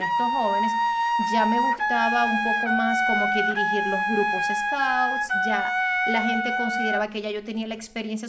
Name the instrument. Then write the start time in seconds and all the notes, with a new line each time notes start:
trumpet
0.00 A#5
1.78 G#5
2.66 F#5
3.55 G#5
5.28 F#5